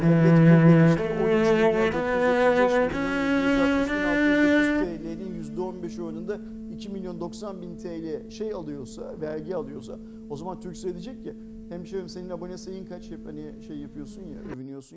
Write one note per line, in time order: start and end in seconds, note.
0.00 0.97 E3
0.97 1.92 A3
1.92 2.89 B3
2.93 3.88 C#4
3.88 4.83 D4
4.83 14.50 A3